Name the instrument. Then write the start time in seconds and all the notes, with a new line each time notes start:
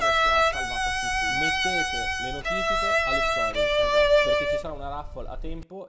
violin
0.00 E5
0.52 F#5
2.44 E5
3.54 D5